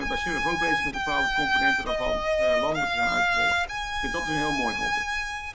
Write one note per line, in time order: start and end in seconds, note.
0.00 0.92 G#5
0.93 1.85 G5
1.85 2.74 D#5
2.74 3.66 F5
3.68 5.53 G#5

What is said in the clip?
we bij Surf ook bezig met bepaalde componenten daarvan uh, landelijk te gaan uitrollen. Dus dat is een heel mooi voorbeeld.